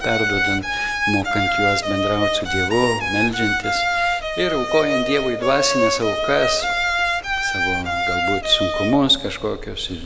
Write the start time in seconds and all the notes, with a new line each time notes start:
0.00 F#5
0.62 G#5
1.24 F5
1.82 D#5
2.45 F#5
2.70 A#5
3.00 G#5
3.33 F#5
3.63 F5
4.21 D#5
5.41 C#5
6.01 D#5
6.61 F5
7.23 G5
7.85 F5
8.42 D#5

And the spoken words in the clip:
perdodant, mokant juos bendrauti su Dievu, melžiantis ir aukojant Dievui dvasinės aukas, savo galbūt sunkumus kažkokius ir